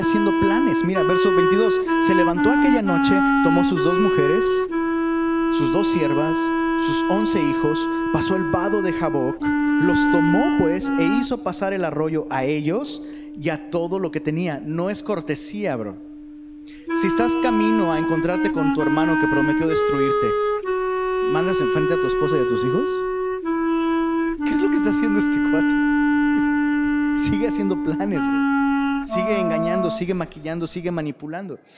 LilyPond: \new Staff \with { instrumentName = "clarinet" } { \time 4/4 \tempo 4 = 64 e'4 fis'4 e'8 d'8 cis'4 | fis'4 e'2.~ | e'2 d'4. cis'8 | d'1~ |
d'2 e'4. dis'16 cis'16 | dis'4 gis'4 fis'2~ | fis'4 e'4 d'2~ | d'2 cis'4 a4 | }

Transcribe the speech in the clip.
haciendo planes. Mira, verso 22. Se levantó aquella noche, tomó sus dos mujeres, sus dos siervas, sus once hijos, pasó el vado de Jaboc, los tomó pues e hizo pasar el arroyo a ellos y a todo lo que tenía. No es cortesía, bro. Si estás camino a encontrarte con tu hermano que prometió destruirte, ¿mandas enfrente a tu esposa y a tus hijos? ¿Qué es lo que está haciendo este cuate? Sigue haciendo planes. Sigue engañando, sigue maquillando, sigue manipulando.